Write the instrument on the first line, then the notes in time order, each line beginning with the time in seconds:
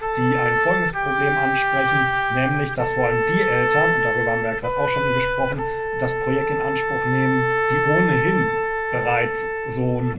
oboe
0.00 A4
0.93 G4
2.78 A4
4.62 B4
5.56 A4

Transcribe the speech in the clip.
die ein folgendes Problem ansprechen, nämlich, dass vor allem die Eltern, und darüber haben wir ja gerade auch schon gesprochen, das Projekt in Anspruch nehmen, die ohnehin bereits so ein